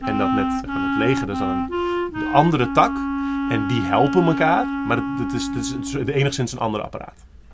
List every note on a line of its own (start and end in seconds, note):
0.01 0.64 C4
0.64 1.28 C#4
1.28 1.68 C4
1.68 2.10 F4
2.10 2.53 D#4
2.56 6.40 C#4